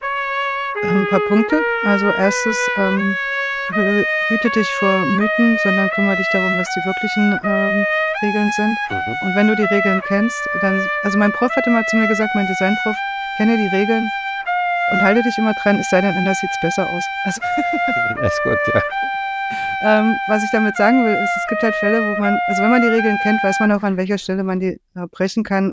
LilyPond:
\new Staff \with { instrumentName = "trumpet" } { \time 4/4 \tempo 4 = 81 cis''4 gis'4 ais'4 b'4 | cis''4 dis''4 cis''4 dis''4 | e''4 fis''4 dis''4 gis''4 | fis''4 e''8 d''2 e''8~ |
e''8 fis''4 g''2 f''8~ | f''8 g''2. f''8~ | f''8 d''4 g''2~ g''8 | f''4 dis''4 f''4 g''4 | }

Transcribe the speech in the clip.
Ein paar Punkte. Also erstes, ähm, hüte dich vor Mythen, sondern kümmere dich darum, was die wirklichen ähm, Regeln sind. Mhm. Und wenn du die Regeln kennst, dann, also mein Prof hatte mal zu mir gesagt, mein Designprof, kenne die Regeln und halte dich immer dran, es sei denn, anders sieht es besser aus. Also, das ist gut, ja. Ähm, was ich damit sagen will, ist, es gibt halt Fälle, wo man, also wenn man die Regeln kennt, weiß man auch, an welcher Stelle man die äh, brechen kann,